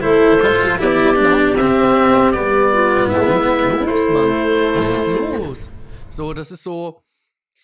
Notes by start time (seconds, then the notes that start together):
0.00 A3 E4 A4 C5
0.41 F4
0.78 B3 E4 G4 D5
1.15 D4
1.56 C4 E5
2.31 G3 B3 D5
2.72 F4
3.08 G#3 E4 E5
3.86 A3 C5